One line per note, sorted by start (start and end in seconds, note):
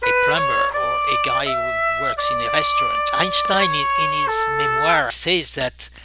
0.02 0.35 B4
0.35 0.70 C#5
0.72 1.44 D5
1.45 2.16 E5
2.16 3.58 D5
3.58 4.27 C#5
4.27 4.99 A4